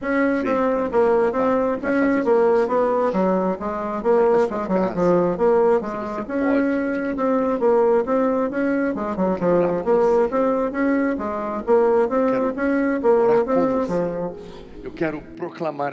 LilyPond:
\new Staff \with { instrumentName = "bassoon" } { \time 4/4 \tempo 4 = 134 cis'4 c'4 ais4 c'4 | cis'4 ais4 b4 fis4 | gis4 ais4 gis8 fis8 f4 | ais4 gis4 cis'2 |
c'4 ais4 c'4 cis'4 | gis8 fis8 f4 ais4 c'4 | cis'4 gis4 ais4 c'4 | cis'4 ais4 c'4 f4 | }